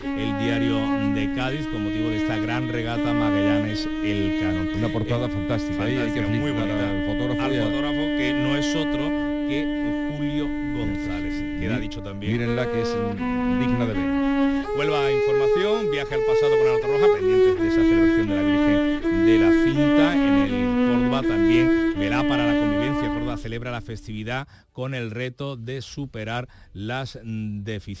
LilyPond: \new Staff \with { instrumentName = "viola" } { \time 4/4 \tempo 4 = 82 cis'2 dis'2 | d'4 dis'2 d'4~ | d'1~ | d'1~ |
d'4 ais4 b4 cis'4 | gis'2 a'4 gis'8 fis'8 | e'4 d'4 e'4 d'8 cis'8 | b4 e'4 d'2 | }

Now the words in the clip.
el diario de Cádiz, con motivo de esta gran regata Magallanes Elcano. Una portada fantástica, ¿eh? hay que fantástica, muy bonita. al fotógrafo Al a- que no es otro que Julio González. Queda Mi- dicho también. Mírenla que es digna de ver. Huelva Información, viaje al pasado con la nota roja, pendientes de esa celebración de la Virgen de la Cinta. En el Córdoba también Velá para la convivencia. Córdoba celebra la festividad con el reto de superar las, mm,